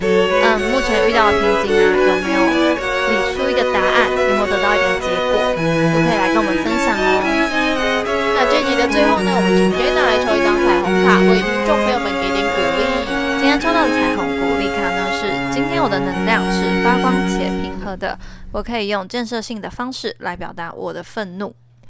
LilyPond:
<<
  \new Staff \with { instrumentName = "violin" } { \time 4/4 \tempo 4 = 108 cis''4 fis''4 e''4 fis''8 gis''8~ | gis''4 fis''4 dis''4. e''8 | fis''4 dis''4 gis''2 | a''4 gis''4 fis''8 e''4 fis''8 |
gis''8 ais''4 gis''2 fis''8~ | fis''4 dis''8 f''2 fis''8~ | fis''8 gis''4 f''2~ f''8~ | f''4 fis''2. | }
  \new Staff \with { instrumentName = "violin" } { \time 4/4 a'8 b'8 cis''4. b'8 a'8 b'8 | cis''8 d''8 cis''4 b'2 | cis''4 b'2. | cis''8 dis''8 e''8 dis''4 cis''4. |
b'8 ais'4 dis''4 cis''8 b'8 ais'8~ | ais'8 c''4 cis''2~ cis''8~ | cis''8 gis'2.~ gis'8~ | gis'4 ais'2. | }
  \new Staff \with { instrumentName = "viola" } { \time 4/4 fis'4. a'8 gis'4 fis'4 | e'4 fis'2.~ | fis'2 e'2~ | e'8 fis'8 e'8 dis'8 gis'4. cis'8~ |
cis'8 fis'2 f'4 fis'8~ | fis'8 gis'2. cis'8~ | cis'8 dis'4 cis'2~ cis'8~ | cis'1 | }
  \new Staff \with { instrumentName = "cello" } { \time 4/4 fis8 gis8 a8 b8 cis'4 d'4 | cis'8 b8 ais4 b2 | ais4 b4 e4 e'8 dis'8 | cis'8 dis'8 cis'8 c'4 cis'8 b8 ais8 |
gis8 fis4 b4 cis'4 fis8~ | fis8 gis4 cis'4 c'4 ais8~ | ais8 c'4 cis'2 cis8~ | cis4 fis2. | }
>>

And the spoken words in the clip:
嗯，目前遇到的瓶颈啊，有没有理出一个答案？有没有得到一点结果？都可以来跟我们分享哦。那这集的最后呢，我们请 Jenna 来抽一张彩虹卡，为听众朋友们给点鼓励。今天抽到的彩虹鼓励卡呢，是今天我的能量是发光且平和的，我可以用建设性的方式来表达我的愤怒。